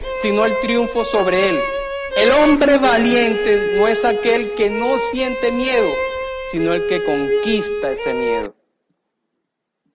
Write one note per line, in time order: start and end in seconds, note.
0.02 0.95 C5
0.95 2.10 C#5
2.10 2.34 C5
2.34 2.57 C#5
2.58 2.81 C#4
2.81 4.67 G#4
4.67 5.14 A#4
5.15 6.56 C5
6.57 7.97 G#4
7.97 8.44 A#4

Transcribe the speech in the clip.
sino el triunfo sobre él. El hombre valiente no es aquel que no siente miedo, sino el que conquista ese miedo.